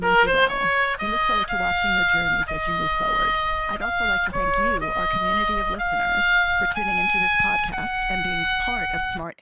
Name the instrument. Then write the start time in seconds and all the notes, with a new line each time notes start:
oboe
0.02 A#4
0.26 C5
0.48 C#5
0.98 D#5
1.48 F5
2.46 D#5
3.79 F5
4.32 C#5
4.80 D#5
5.78 F5
6.75 G#5
7.71 F#5